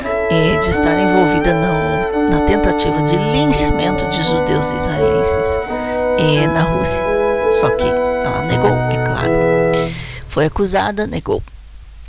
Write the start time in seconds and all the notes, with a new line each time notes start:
0.00 C#4 E4 A4 E5
0.71 D4 F#5
1.41 C#4 E4 G5
2.12 D4 F#5
2.84 D3
3.57 D4
3.92 C#4
4.24 B3 B4
4.93 A3 E4 C#5
5.68 B3 D#4 B4
6.34 E3 E4 G#5
6.72 F#3
7.04 G#3
7.42 A3
7.77 B3 F#5
8.49 B2 D#4
8.85 A4
9.18 E3 B3 G#4 E5